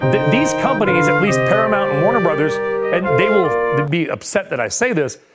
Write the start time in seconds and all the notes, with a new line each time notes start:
0.00 C3 D#4 C5 G5
0.19 D3
0.41 D#3
0.82 D3 F4 B4 F5
1.26 C3 G4 C5 D#5
1.66 G3 D5
2.21 A#4
2.81 D#5
3.01 A3 F4 C5 F5
3.43 A#3 A#4 D5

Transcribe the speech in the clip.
Th- these companies, at least Paramount and Warner Brothers, and they will be upset that I say this,